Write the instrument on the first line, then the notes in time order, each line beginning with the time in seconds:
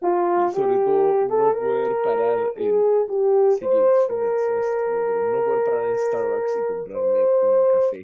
horn
0.01 F4
0.53 G4
1.29 A4
1.53 A#4
2.56 G#4
3.08 G4
3.61 C5
4.09 A#4
6.93 C5